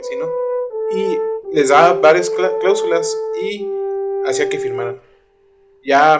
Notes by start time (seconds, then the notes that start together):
0.00 B4
0.70 A4
1.44 G4
2.14 A4
3.56 G4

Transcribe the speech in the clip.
así, ¿no? Y les daba varias clá- cláusulas y hacía que firmaran. Ya